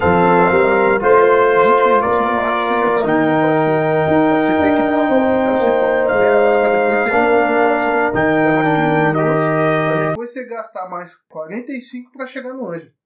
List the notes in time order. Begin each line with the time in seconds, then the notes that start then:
0.00 F3 C4 A4 F5
0.50 G3 A#4
1.00 A3 F4 C5
2.01 A#3 A#4 D5
3.02 D#3 D#4 G5
4.07 D#4
4.58 D4
5.08 C4 C5
5.60 A#3
6.08 G#3 F5
7.10 A#3 D4 A#4
8.13 D#3 D#4 G5
8.63 D4
9.14 G4 D#5